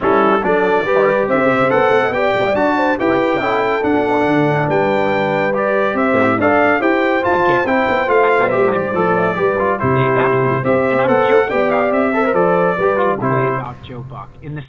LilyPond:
<<
  \new Staff \with { instrumentName = "trumpet" } { \time 4/4 \tempo 4 = 141 a'4 d''2 e''4 | fis''4 g''4 a''4 g''4~ | g''4 fis''2 g''4~ | g''4 d''4 e''4 f''4 |
g''4 a''4 g''4 f''4 | e''8 d''2~ d''8 c''4~ | c''4 e''4 fis''4 g''8 f''8 | e''4 d''2 c''4 | }
  \new Staff \with { instrumentName = "horn" } { \time 4/4 e'4 a'4 b'4 c''4~ | c''4 d''4. c''8 b'4 | a'2. b'4~ | b'2 c''4 d''4 |
c''1~ | c''2 b'4 g'4~ | g'4 c''2 d''4~ | d''8 c''4. b'4 g'4 | }
  \new Staff \with { instrumentName = "trombone" } { \time 4/4 cis'4 d'4 g'2 | a'4 g'4 fis'4 g'4 | e'4 d'2.~ | d'4 g'2 a'4 |
g'4 f'4 e'4 f'4 | g'4 a'4 g'8 f'8 e'4~ | e'4 g'4 a'4 g'4~ | g'8 a'16 ais'16 a'4 g'8 f'8 e'4 | }
  \new Staff \with { instrumentName = "tuba" } { \time 4/4 g4 fis4 g4 c'4 | b8 a8 b8 g8 d'4 e'4 | cis'4 d'4 d4 g4~ | g2 c'4 d'4 |
e'4 f'4 c'8 b8 a4 | g4 f4 g4 c4~ | c4 c'4 b8 a8 b4 | c'4 f4 g4 c4 | }
>>